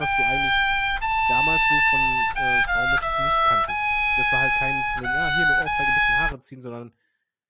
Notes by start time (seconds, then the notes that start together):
0.00 G5
1.00 A5
2.35 G5
2.67 F5
3.01 E5
3.68 G#5
5.03 F#5
5.65 G#5